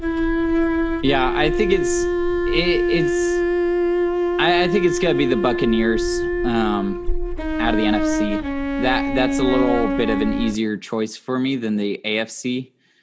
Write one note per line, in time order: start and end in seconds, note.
0.00 1.03 E4
1.03 7.34 F4
7.38 8.42 D#4
8.42 10.53 C#4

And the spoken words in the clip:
Yeah, I think it's it, it's I, I think it's gonna be the Buccaneers um, out of the NFC. That that's a little bit of an easier choice for me than the AFC.